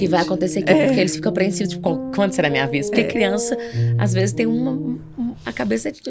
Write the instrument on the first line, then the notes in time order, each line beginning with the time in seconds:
tuba
0.00 D#3
0.62 D3
0.91 D#3
1.22 F3
1.85 C4
2.48 A#3
2.76 G#3
3.12 A#3
3.73 A#2
4.33 D#3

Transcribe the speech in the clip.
que vai acontecer aqui, porque eles ficam apreensivos, tipo, quando será a minha vez? Porque É. criança, às vezes, tem uma. um- a cabeça de.